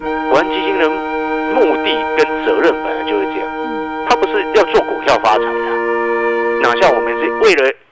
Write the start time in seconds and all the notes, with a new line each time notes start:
0.00 D#3 D#4 A#4 G5
5.28 A#3 F4 D5